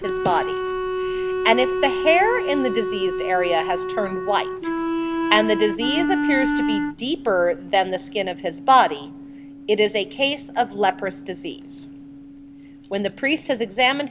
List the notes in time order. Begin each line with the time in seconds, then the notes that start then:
0.01 F#4
4.62 E4
5.78 D4
6.91 C#4